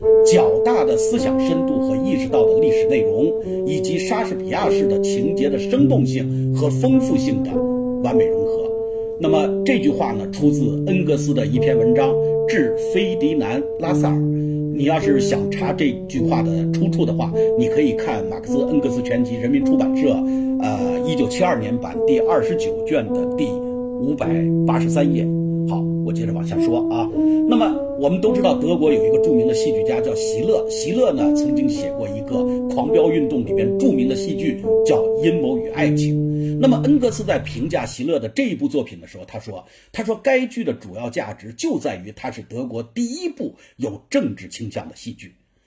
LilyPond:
\new Staff \with { instrumentName = "tuba" } { \time 4/4 \tempo 4 = 52 a4 c'4 a4 fis4 | g4 c4 c'8 b8 a4 | g4 d4 a2 | d4 g8 fis8 e4 a4 |
b4 c'4 b4 a4 | b4 e2 e'8 dis'8 | cis'8 b8 a2 d'8 cis'8 | b8 a8 g4 a4 d4 | }